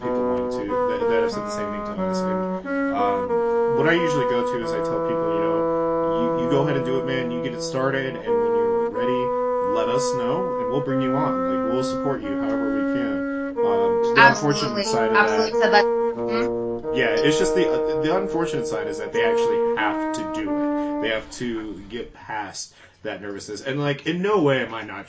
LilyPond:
\new Staff \with { instrumentName = "bassoon" } { \time 4/4 \tempo 4 = 91 b,4 b8 ais8 gis4 fis4 | cis'8 b8 ais4 b4 e4~ | e1~ | e8 ais4 b2~ b8~ |
b8 c'2 cis'4.~ | cis'8 ais4 gis4 a4 ais8~ | ais8 ais,4 dis2~ dis8~ | dis4 ais4 dis'4 d'4 | }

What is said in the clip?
people wanting to that, that have said the same thing to us. And um, what I usually go to is I tell people, you know, you you go ahead and do it, man. You get it started, and when you are ready, let us know, and we'll bring you on. Like we'll support you however we can. Um, the Absolutely, unfortunate side of absolutely that, that. Yeah, it's just the uh, the unfortunate side is that they actually have to do it. They have to get past that nervousness, and like in no way am I not